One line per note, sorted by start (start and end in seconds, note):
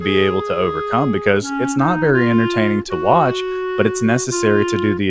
0.00 1.42 G#4
1.42 1.77 C#4
1.77 2.11 D#4
2.11 2.83 F4
2.88 4.28 F#4
4.28 5.00 F4